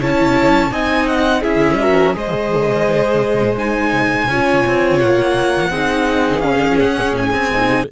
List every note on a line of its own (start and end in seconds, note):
0.00 0.71 C#4
0.00 0.70 E4
0.00 0.71 C#5
0.00 0.73 A5
0.70 1.43 C4
0.70 1.41 D#4
0.70 1.40 D#5
0.70 1.07 G#5
1.07 1.42 F#5
1.40 2.15 C#4
1.40 1.78 E4
1.40 1.76 G#4
1.40 2.14 E5
1.79 2.12 F#4
1.79 2.16 A#4
2.12 4.27 G#3
2.12 3.55 G#4
2.12 4.30 C5
2.12 3.57 D#5
3.57 4.28 D#4
3.57 4.99 G#5
4.27 4.63 C#4
4.27 5.71 F4
4.27 5.69 C#5
4.66 4.99 C4
4.99 5.69 A#3
4.99 6.40 F#5
5.69 6.39 C4
5.69 6.43 D#4
5.69 7.83 G#4
6.39 7.28 C#4
6.39 7.50 C#4
6.39 6.76 F5
6.79 7.15 F#5
7.17 7.84 G#5
7.32 7.84 C4
7.54 7.84 D#4